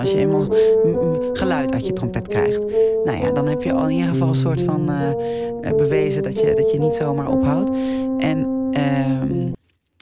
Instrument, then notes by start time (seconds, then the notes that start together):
tuba
0.02 G3
0.49 A3
0.93 B3
1.39 C4
1.82 F#3
2.28 G#3
2.71 A3
3.19 B3
3.65 C4
4.10 C3
4.55 F3
5.00 A#3
5.68 A3
5.89 G3
6.35 A3
6.79 A#3
7.26 C4
9.29 F3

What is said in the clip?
Als je eenmaal geluid uit je trompet krijgt. Nou ja, dan heb je al in ieder geval een soort van eh, eh, bewezen dat je, dat je niet zomaar ophoudt. En ehm,